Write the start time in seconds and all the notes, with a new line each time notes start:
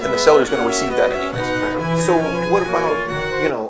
0.00 G#3 B3 B4 E5
0.46 A#3 C#4 F#4 F#5
0.68 E5
0.88 B3 D#5
1.12 C#4 E5
1.32 B2 D#4 B4 F#5
1.79 E3 E4 G#5
2.01 D#4
2.20 F3 C#4 A#4
2.31 B4
2.43 G#4
2.65 A#3 F#4 C#5
2.88 F4
3.07 D#3 F#4 F#5
3.28 C5